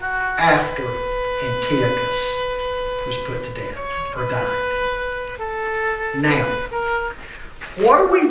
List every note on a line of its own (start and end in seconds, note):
0.00 0.42 F#4
0.44 3.75 B4
3.75 4.16 C#5
4.16 5.39 B4
5.39 6.22 A4
6.26 6.68 B4
6.71 7.12 A#4